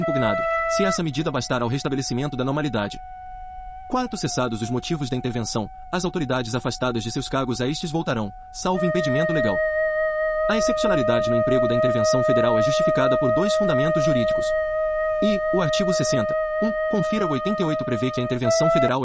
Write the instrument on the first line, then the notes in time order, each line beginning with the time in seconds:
flute
0.00 E5
0.96 F#5
8.73 D#5
18.43 E5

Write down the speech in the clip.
impugnado, se essa medida bastar ao restabelecimento da normalidade. Quarto, cessados os motivos da intervenção, as autoridades afastadas de seus cargos a estes voltarão, salvo impedimento legal. A excepcionalidade no emprego da intervenção federal é justificada por dois fundamentos jurídicos. E, o artigo 60, 1, confira 88 prevê que a intervenção federal